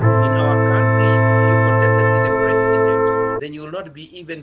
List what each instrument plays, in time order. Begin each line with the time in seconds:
0.00 tuba A2, trombone C4, trumpet E4 A4
2.29 tuba A3